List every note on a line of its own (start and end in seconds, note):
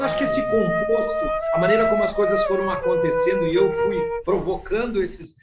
0.00 1.40 D#5
1.40 2.10 E5
2.11 2.46 D#5
2.46 2.81 C#5
2.81 3.52 B4
3.54 4.24 A#4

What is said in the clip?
acho que esse composto, a maneira como as coisas foram acontecendo e eu fui provocando esses,